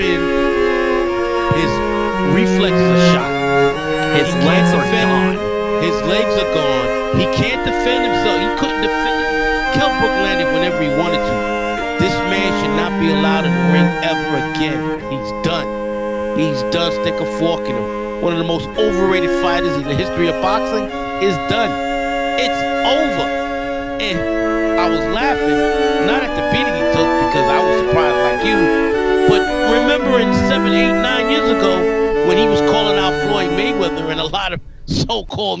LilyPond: <<
  \new Staff \with { instrumentName = "violin" } { \time 4/4 \tempo 4 = 56 cis''2~ cis''8 dis''8 f''8 fis''8 | gis''4 dis''2 f''4 | g''2 f''2 | g''2 gis''2~ |
gis''2.~ gis''8 f''8~ | f''2~ f''8 e''4 fis''8~ | fis''8 gis''8 a''4 gis''4 fis''4 | e''2 fis''2 | }
  \new Staff \with { instrumentName = "violin" } { \time 4/4 gis'4 ais'4. c''8 cis''4~ | cis''4 c''2 ais'4~ | ais'4 c''2 ais'4~ | ais'2 c''2~ |
c''4. cis''4 dis''4 cis''8~ | cis''2.~ cis''8 a'8~ | a'8 d''4 cis''8 d''8 a'4 b'8~ | b'4 a'2. | }
  \new Staff \with { instrumentName = "viola" } { \time 4/4 f'2 fis'4 gis'8 ais'8 | gis'2. f'4 | dis'2. d'4 | dis'1~ |
dis'4. f'4 gis'4.~ | gis'2~ gis'8 e'4 d'8~ | d'4 e'8 fis'4 e'8 fis'8 d'8 | b8 e'8 cis'4 d'4 cis'4 | }
  \new Staff \with { instrumentName = "cello" } { \time 4/4 cis'8 c'8 ais8 gis8 fis8 f8 cis8 dis8 | f8 fis8 gis4 c'4 d'4 | dis'4 c'4 gis4 ais8 gis8 | g8 f8 dis4 gis2~ |
gis4. cis'4 c'4 cis'8~ | cis'2~ cis'8 a4 d'8 | cis'8 b4 a8 b8 cis'8 d'8 b8 | g4 a4 d2 | }
>>